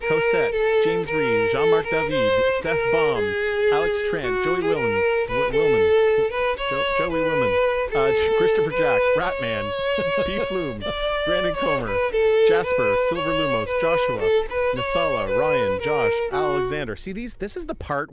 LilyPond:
\new Staff \with { instrumentName = "violin" } { \time 4/4 \tempo 4 = 114 ais'4 a'4 ais'4 a'8 ais'8 | c''4 ais'4 gis'2 | fis'8. gis'16 ais'4 b'8 a'4. | b'8 cis''4 b'4. a'4~ |
a'8 b'4 cis''2~ cis''8~ | cis''8 d''4. cis''8 b'8 a'4 | b'4 cis''4 b'4 a'8 b'8 | cis''4 b'4 ais'4 fis'4 | }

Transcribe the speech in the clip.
Cosette, James Reed, Jean-Marc David, Steph Baum, Alex Trent, Joey Willman, w- Willman, w- Jo- Joey Woman, uh, Christopher Jack, Ratman, P. Flume, Brandon Comer, Jasper, Silver Lumos, Joshua, Nisala, Ryan, Josh, Alexander. See these? This is the part